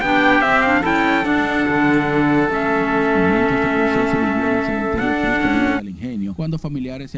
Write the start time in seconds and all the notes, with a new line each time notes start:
0.00 B3 D4 G4 G5
0.41 C4 E5
0.62 D4 F5
0.81 C#4 E4 A4 G5
1.22 D4 F#5
1.68 D3
2.49 A3 C#4 E5
4.97 D4 F#5
5.40 C#4